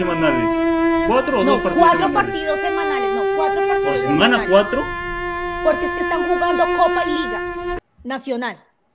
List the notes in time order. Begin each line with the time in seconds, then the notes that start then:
0.00 E4
1.12 F4
2.23 G4
4.43 F4